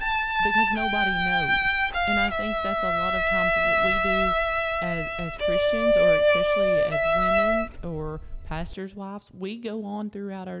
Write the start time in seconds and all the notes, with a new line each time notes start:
0.00 A5
0.76 G5
1.94 F5
2.30 E5
5.40 D5
6.91 E5